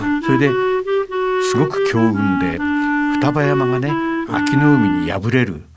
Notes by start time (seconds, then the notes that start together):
0.00 D4
0.21 E4
0.43 F#4
0.84 G4
1.08 F#4
1.72 G4
1.93 E4
2.12 C#4
2.55 D4
3.38 F#4
3.85 E4
4.28 D4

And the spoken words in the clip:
それですごく強運で双葉山がね秋の海に敗れる。